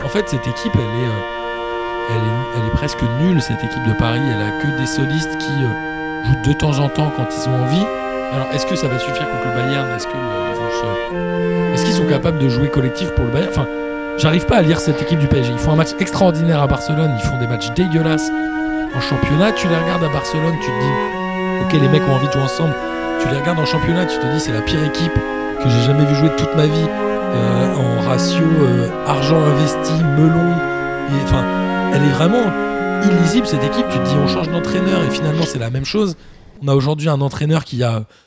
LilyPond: <<
  \new Staff \with { instrumentName = "clarinet" } { \time 4/4 \tempo 4 = 54 d''2. g''4~ | g''2 dis''2 | f''4 dis''8 d''8 c''4 ais'4~ | ais'2. f''4 |
fis''4 gis''4 ais''4. gis''8 | fis''2 gis''4 e''4 | dis''4 cis''4 dis''4 f''4 | dis''8 f''16 fis''16 f''4 dis''4 cis''4 | }
  \new Staff \with { instrumentName = "violin" } { \time 4/4 ais'1~ | ais'2. c''4~ | c''4 ais'4 a'4 ais'4~ | ais'1~ |
ais'4 cis''4. b'8 cis''4~ | cis''4 b'8 a'8 gis'2~ | gis'2 fis'4 f'4 | ais'4 gis'4. fis'8 f'4 | }
  \new Staff \with { instrumentName = "cello" } { \time 4/4 f'2. dis'4~ | dis'2 g'2 | f'2~ f'8 dis'8 d'4~ | d'1 |
dis'4 f'4 fis'2~ | fis'8 e'8 dis'2 cis'4 | c'4 cis'4 c'4 cis'4~ | cis'2 c'4 gis4 | }
  \new Staff \with { instrumentName = "cello" } { \time 4/4 ais2 ais,4 dis4~ | dis2 dis'4 c'4 | a4 ais4 f4 ais4~ | ais1 |
dis'4 cis'8 b8 ais8 gis8 fis4 | b2 c'4 cis'4 | gis8 fis8 f4 dis4 cis4 | fis4 gis8 fis8 gis8 fis,8 cis4 | }
>>